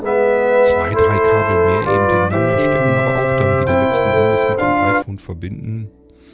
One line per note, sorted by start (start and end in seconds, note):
0.00 0.91 G#3
0.00 0.91 B3
0.00 0.92 B4
0.00 0.95 E5
0.91 1.83 A3
0.91 1.82 E4
0.91 1.85 A4
0.91 1.86 C5
1.84 2.07 G3
1.84 2.29 F4
1.84 2.31 B4
1.84 2.30 D5
2.07 2.30 F3
2.30 2.53 E3
2.30 3.66 G4
2.30 4.81 C5
2.30 3.66 E5
2.55 2.78 D3
2.78 3.67 C3
3.66 3.90 C4
3.66 4.57 E4
3.66 4.57 G5
3.90 4.12 A#3
4.12 4.57 A3
4.57 5.02 D4
4.57 5.02 F4
4.57 5.02 F5
4.82 5.02 B4